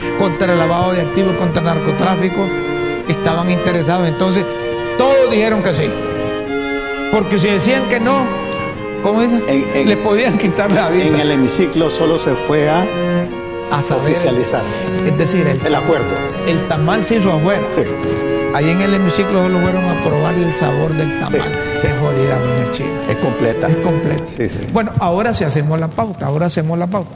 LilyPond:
<<
  \new Staff \with { instrumentName = "violin" } { \time 4/4 \tempo 4 = 79 ais'8 c''8 d''4 dis''4 f''4 | dis''4 d''2~ d''8 dis''8~ | dis''8 f''4 dis''4 cis''4 c''8~ | c''4. ais'2 dis''8~ |
dis''4. cis''2~ cis''8~ | cis''8 f''4 dis''2 cis''8~ | cis''8 e''4 fis''8 gis''8 a''4 gis''8 | fis''4 e''4 cis''4 b'4 | }
  \new Staff \with { instrumentName = "violin" } { \time 4/4 f'4 ais'2.~ | ais'8 c''8 ais'2~ ais'8 gis'8~ | gis'4. ais'2 gis'8~ | gis'4. g'2 a'8 |
ais'8 c''4 ais'2~ ais'8 | c''8 cis''2 c''4 gis'8~ | gis'8 cis''2.~ cis''8 | a'4 b'4 a'2 | }
  \new Staff \with { instrumentName = "viola" } { \time 4/4 d'8 dis'8 f'4 g'4 f'4 | g'8 f'2. dis'8~ | dis'8 cis'4 ais4 dis'4.~ | dis'2.~ dis'8 fis'8~ |
fis'8 f'2. fis'8~ | fis'8 gis'4 ais'8 fis'8 dis'8 gis'16 fis'16 e'8~ | e'8 gis'4 cis'4 fis'4 e'8 | d'4. b8 cis'8 d'8 e'4 | }
  \new Staff \with { instrumentName = "cello" } { \time 4/4 ais,4 ais8 a8 g4 d4 | g8 a8 ais2~ ais8 c'8~ | c'8 cis'4 g2 gis8~ | gis8 gis,4 dis4 dis'8 cis'8 c'8 |
ais8 a8 f8 ais4. gis8 fis8 | f8 dis8 cis8 fis8 dis8 gis4 cis8~ | cis8 cis'8 b8 a8 gis8 a8 b8 cis'8 | d'4 gis4 a4 e4 | }
>>